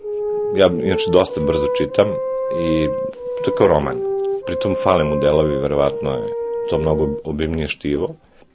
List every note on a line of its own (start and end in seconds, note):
0.00 0.63 G#4
0.66 1.26 A4
1.26 1.87 B4
1.87 3.14 C5
3.15 3.78 B4
3.78 4.42 G4
4.42 5.68 C5
5.69 7.25 A#4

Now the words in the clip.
Ja, inače, dosta brzo čitam i to je kao roman. Pritom fale mu delovi, verovatno je to mnogo obimnije štivo